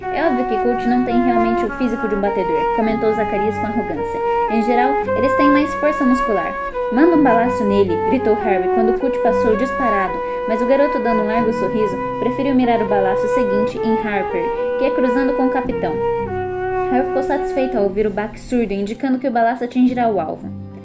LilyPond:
\new Staff \with { instrumentName = "flute" } { \time 4/4 \tempo 4 = 107 fis'2 f'4 cis'4 | ais'4 gis'2 ais'4 | gis'4 c''4 cis''2 | b'2 a'8 gis'8 fis'4 |
b'4 cis''4 b'2~ | b'2~ b'8 ais'8 b'4~ | b'8 a'8 gis'8 ais'8 b'2 | ais'4 fis'2. | }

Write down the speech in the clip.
É óbvio que Colt não tem realmente o físico de um batedor, comentou Zacarias com arrogância. Em geral, eles têm mais força muscular. Manda um balaço nele, gritou Harry quando Colt passou disparado, mas o garoto, dando um largo sorriso, preferiu mirar o balaço seguinte em Harper, que ia cruzando com o capitão. Harry ficou satisfeito ao ouvir o baque surdo indicando que o balaço atingirá o alvo.